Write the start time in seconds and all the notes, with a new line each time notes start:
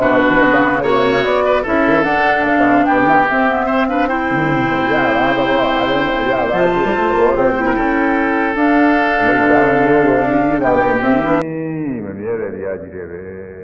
0.00 B2 D4 F#4 B4
0.41 B3
0.82 A#3 F#4 C#5
1.24 B3 D5
1.45 B4
1.62 C#4 E4 A4 E5
2.03 D4 F#5
2.45 F5
2.85 B3 G4 G5
3.28 C4 E5
3.48 B3
3.66 C4 C5
3.87 D4 B4 F5
4.07 E4 C5 G5
6.52 F3 F4 A5
6.84 G3
6.94 A3
7.12 A#3
7.35 C4 G5
7.56 E4
7.65 A#4
7.75 C#4 A4
8.55 D4 F5
9.37 D3
10.19 D4
10.59 B3 G4 G5
11.00 C4 E5
11.22 B3 D4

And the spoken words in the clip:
အသင့်တန်အာယဝနအသင့်အတန်အနရတာသဘောအာယုံအရတာအတွေ့သဘောတို့သည်အနိစ္စမမြဲကုန်သည်ကြီးတာလည်းနီးမမြဲတဲ့တရားကြီးတွေပဲ